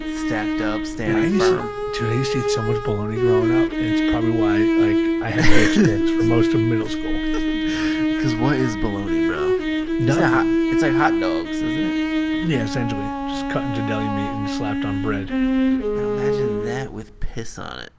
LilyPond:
\new Staff \with { instrumentName = "viola" } { \time 4/4 \tempo 4 = 114 dis'2 e'8 fis'8 gis'4~ | gis'2 fis'8 e'8 dis'4 | e'2 dis'4 e'4~ | e'4 dis'2.~ |
dis'4~ dis'16 e'8 fis'8 dis'8 e'4~ e'16~ | e'4.~ e'16 dis'2 cis'16~ | cis'1~ | cis'4 c'4 gis2 | }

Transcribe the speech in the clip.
Stacked up, I standing to- firm. dude, I used to eat so much bologna growing up, and it's probably why like I had bitch tits for most of middle school. Because what is bologna, bro? Isn't it Nothing. hot? It's like hot dogs, isn't it? Yeah, essentially, just cut into deli meat and slapped on bread. Now imagine that with piss on it.